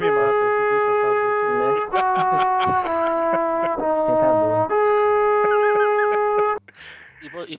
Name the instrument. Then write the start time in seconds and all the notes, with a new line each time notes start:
trombone
0.00 G#4
1.91 F#4
2.84 E4
3.79 D#4
4.69 G#4